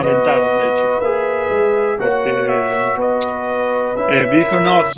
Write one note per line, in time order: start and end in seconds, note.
0.00 0.98 B3
0.00 1.02 F#4
0.00 1.99 B4
0.00 1.00 D#5
0.99 1.48 A#3
0.99 1.98 G#4
0.99 1.98 E5
1.49 1.98 G#3
1.98 2.95 A#3
1.98 3.95 F#4
1.98 2.97 C#5
1.98 2.48 F#5
2.48 2.97 E5
2.95 3.94 B3
2.95 4.43 B4
2.95 3.96 D#5
3.95 4.93 C#4
3.95 4.93 E4
3.95 4.93 E5
4.43 4.92 A#4